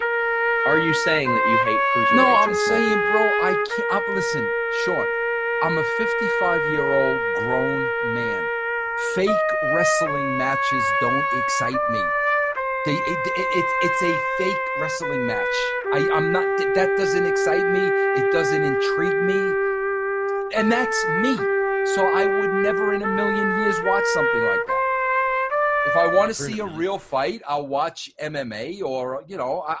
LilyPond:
\new Staff \with { instrumentName = "trumpet" } { \time 4/4 \tempo 4 = 73 ais'4. c''8 cis''4 gis'4~ | gis'8 ais'2.~ ais'8~ | ais'2.~ ais'16 dis''8.~ | dis''16 cis''2 d''4 c''8.~ |
c''2~ c''16 b'4 g'8.~ | g'1~ | g'4 a'4 g'2 | a'4 ais'4 c''4 d''4 | }